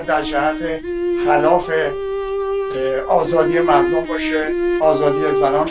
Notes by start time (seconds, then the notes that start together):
0.02 D#4
0.83 F4
1.63 G4
3.24 F4
4.04 D#4
4.46 F4
4.82 G4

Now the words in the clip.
در جهت خلاف آزادی مردم باشه آزادی زنان